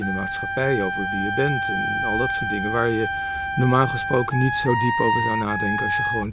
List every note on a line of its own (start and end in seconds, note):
0.00 4.29 G5
4.29 4.65 G#5
4.65 5.43 A#5
5.48 6.23 G#5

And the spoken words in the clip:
in de maatschappij, over wie je bent en al dat soort dingen. Waar je normaal gesproken niet zo diep over zou nadenken als je gewoon